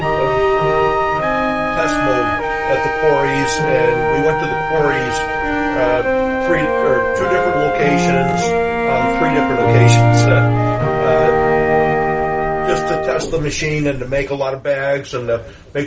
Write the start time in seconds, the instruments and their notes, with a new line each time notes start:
0.00 double bass D#3, viola G4, flute D#5, trumpet A#5
0.27 double bass D#4
0.60 double bass D#3
1.18 double bass C4, viola D#4, trumpet G#5
1.79 double bass D4
2.38 double bass D#4, flute A#4, trumpet G5
3.59 double bass D#3
4.80 double bass D#4
5.42 double bass D4
6.00 double bass C4, flute C5
6.59 double bass A#3
7.21 double bass G#3, trumpet F5
7.81 double bass F3, flute G#4
8.40 double bass A#3, flute A#4
8.97 viola C4
9.61 double bass A#2, viola D4
10.18 flute G#4
10.55 trumpet D#5
10.80 double bass D#3, viola A#3, flute G4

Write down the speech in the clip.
uh, test mode at the quarries, and we went to the quarries uh, three or two different locations on three different occasions. uh, just to test the machine and to make a lot of bags and to make